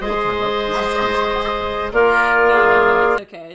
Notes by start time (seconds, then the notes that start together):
0.00 G#3 G#4 C5 D#5
1.92 A#3 F4 A#4 D5
2.54 G#4